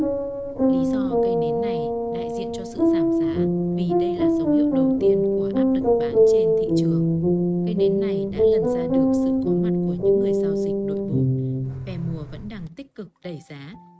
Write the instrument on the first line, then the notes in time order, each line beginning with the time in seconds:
tuba
0.00 C#4
0.58 C4
1.10 A#3
2.78 E4
3.34 F3
3.89 F4
4.18 E4
4.44 D4
4.71 C4
4.99 G3
5.53 C4
5.84 A#3
6.13 A3
6.67 E3
7.22 F3
7.76 G3
8.37 A3
8.62 B3
8.89 C4
9.43 F3
10.01 G3
11.11 C3